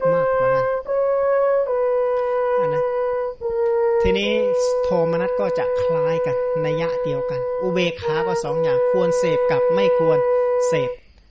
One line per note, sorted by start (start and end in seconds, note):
0.00 0.84 C5
0.85 1.66 C#5
1.66 3.35 B4
3.40 4.22 A#4
4.22 8.01 B4
8.01 8.44 A#4
8.44 10.98 B4